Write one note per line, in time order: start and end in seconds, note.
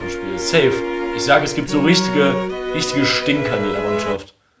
0.00 1.64 A#3
0.00 1.68 C#4
0.00 1.66 F4
0.00 1.66 A#4
1.67 2.49 F#3
1.67 3.33 F#4
1.67 2.50 A#4
1.67 2.49 C#5
2.49 3.32 B3
2.49 4.16 B4
2.49 3.32 D#5
3.33 3.75 A#3
3.33 4.16 G#4
3.33 4.16 E5
3.75 4.16 G#3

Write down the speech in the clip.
dem Spiel. Safe. Ich sage, es gibt so richtige, richtige Stinker in jeder Mannschaft.